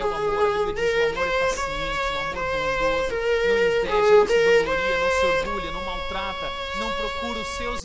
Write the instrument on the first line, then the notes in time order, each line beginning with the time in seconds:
viola
0.00 G#4
0.77 A#4
1.15 C5
1.56 C#5
2.35 C5
3.10 A#4
3.88 G#4
4.29 A#4
4.66 C5
5.45 C#5